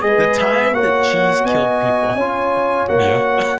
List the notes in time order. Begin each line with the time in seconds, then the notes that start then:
0.00 G#3 G#4 B4 D#5
0.39 E5
0.73 A#3 F#4 C#5 F#5
1.44 B3 D#5 G#5
2.15 C#4 F4 C#5
2.88 A#3 F#4 F#5